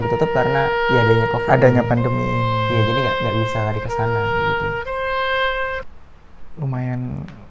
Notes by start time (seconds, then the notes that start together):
0.00 A#4
1.95 C5
3.88 A#4
4.85 C5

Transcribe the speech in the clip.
ditutup karena ya adanya covid adanya ini. pandemi ini. Iya jadi nggak nggak bisa lari ke sana gitu. lumayan